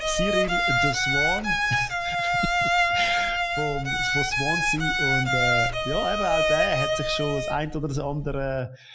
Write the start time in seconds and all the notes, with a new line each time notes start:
0.00 D#5
0.48 F5
0.93 F#5
1.43 G#5
1.89 F5
3.84 F#5
4.31 G#5
4.79 F#5
5.25 F5
5.73 D#5